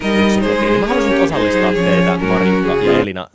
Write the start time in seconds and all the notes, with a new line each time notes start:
0.00 G3 D#4 A#4 D#5
0.40 G#3 G#4 C5
0.85 A#3 C#4 C#5
1.09 G4
1.31 G#3 D#4 G#4 C5
1.53 F#3
1.74 F3 C#4 C#5
2.18 F#3 F#4 A#4
2.63 C#3 G#4
2.83 B3 F4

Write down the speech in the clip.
yksin kotiin. Niin mä haluaisin nyt osallistaa teitä, Marjukka ja Elina,